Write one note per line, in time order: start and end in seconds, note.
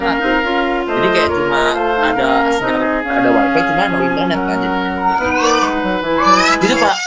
0.00 0.18 A#3
0.00 0.20 C#4
0.00 0.85 A#4
0.00 0.85 F5
0.20 0.42 C4
0.20 0.41 D#4
0.42 0.86 C#4
0.42 1.95 F4
0.86 1.29 A3
0.86 1.29 C5
0.86 1.28 D#5
1.28 1.73 A#3
1.28 1.72 A#4
1.28 1.50 C#5
1.53 1.74 D#5
1.73 2.16 A3
1.73 2.14 C5
1.73 2.59 F5
1.96 2.16 D#4
2.14 2.60 A#3
2.14 2.59 C#4
2.14 2.79 A#4
2.59 3.03 C4
2.59 3.03 D#4
2.59 3.02 D#5
2.80 4.31 G#4
3.03 3.87 C#4
3.03 5.19 C#4
3.03 3.88 F5
3.87 4.30 F3
3.87 4.31 G#5
4.31 5.17 F#3
4.31 5.17 A#4
4.31 6.04 F#5
5.17 5.39 B3
5.17 6.04 D#4
5.17 6.70 B4
5.39 5.61 A#3
5.61 5.83 G#3
5.83 6.01 F#3
6.01 6.22 E3
6.01 6.89 E4
6.01 6.89 G#5
6.24 6.46 F#3
6.49 6.70 G#3
6.70 6.89 E3
6.70 6.89 C#5